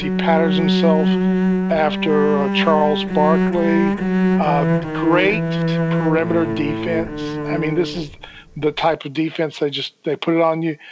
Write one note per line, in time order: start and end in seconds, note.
0.00 1.75 F#3
1.75 3.08 G3
3.09 3.53 F#3
3.53 3.97 G3
3.99 4.44 F#3
4.44 4.83 E3
4.83 5.27 D#3
5.31 6.17 E3
6.17 7.05 A2
7.06 7.94 D3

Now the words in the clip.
He patterns himself after uh, Charles Barkley. Uh, great perimeter defense. I mean, this is the type of defense they just they put it on you.